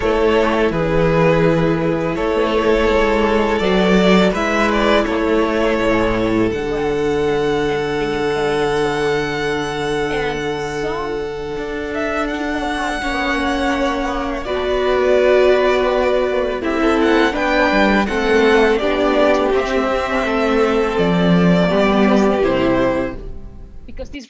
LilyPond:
<<
  \new Staff \with { instrumentName = "violin" } { \time 4/4 \tempo 4 = 83 cis''4 b'2 cis''4~ | cis''4 d''4 e''8 d''8 cis''4~ | cis''4 fis''2.~ | fis''1~ |
fis''8 e''8 fis''2. | d''2. e''8 fis''8 | g''4 fis''4 d''4 e''4~ | e''4 d''2 c''4 | }
  \new Staff \with { instrumentName = "violin" } { \time 4/4 a'4 gis'2 a'4~ | a'2 b'4 a'4~ | a'1~ | a'1~ |
a'2 cis''2 | b'2. g'16 a'8. | b'4 a'4 g'2 | a'2 g'2 | }
  \new Staff \with { instrumentName = "viola" } { \time 4/4 e'1~ | e'4 fis'4 e'2~ | e'4 d'2.~ | d'1~ |
d'2 cis'2 | fis'2. e'4 | d'4 c'4 d'4 c'4~ | c'2 b4 e'4 | }
  \new Staff \with { instrumentName = "cello" } { \time 4/4 a4 e2 a4 | gis4 fis4 gis4 a4 | a,4 d2.~ | d1 |
d'2 ais2 | b2. c'4 | b8 g8 a4 b4 c'4 | a4 f4 g4 c4 | }
>>